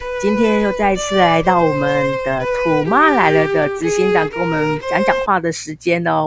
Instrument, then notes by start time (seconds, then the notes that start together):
violin
0.00 B4
0.95 D5
1.44 C5
2.39 B4
2.85 G4
3.82 G#4
4.31 A#4
4.81 C5